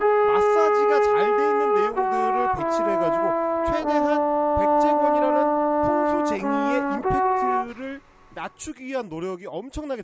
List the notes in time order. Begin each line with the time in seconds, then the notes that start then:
0.00 G#4
1.95 F#4
2.57 E4
3.82 D4
6.38 C#4
7.03 F#4